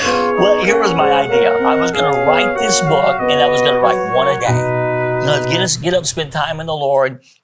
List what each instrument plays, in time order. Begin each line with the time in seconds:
0.00 tuba B3, trombone F4, horn G#4, trumpet C#5
0.35 trombone D#4
0.64 tuba A#3, trombone C#4, horn A#4, trumpet F#5
0.97 tuba G#3, horn C5
1.27 tuba A#3, trombone A#4, horn C#5
1.59 tuba C4, horn D#5
1.93 tuba C#4, trombone G#4, horn C#5, trumpet F5
2.25 tuba B3
2.54 tuba A#3, trombone F#4, trumpet F#5
2.87 tuba F#3, trumpet F5
3.19 tuba B3, horn B4, trumpet D#5
3.81 tuba F#3, trumpet C#5
4.11 horn A#4
4.43 tuba B2, trombone D#4, horn F#4, trumpet B4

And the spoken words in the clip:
well, here was my idea. I was going to write this book, and I was going to write one a day. You know, get us get up, spend time in the Lord,